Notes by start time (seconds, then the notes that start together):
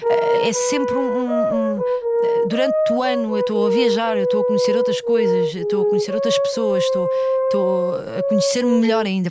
0.02 A#4
0.52 B4
1.27 D#5
1.51 C#5
1.77 B4
2.02 A#4
2.50 D#5
3.02 C#5
3.28 B4
3.51 A#4
4.03 B4
5.03 A#4
5.56 G#4
6.06 C#5
6.52 C5
8.07 C#5
8.58 B4
8.83 A4